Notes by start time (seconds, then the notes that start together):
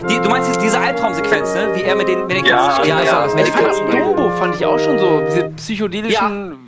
0.00 F3 C4 A4 F5
0.90 A#3 C#4 A#4
1.18 G#3
1.39 F#3 D#5
1.62 G3
1.82 G#3 C4 G#4
2.07 F#4
2.28 C#3 C#4 F4 C#5
2.74 A#3 G4
3.18 G#3 D#4 G#4 C5
3.65 G3
4.13 F3 F4 D5
4.57 D#3 A#3 G4 D#5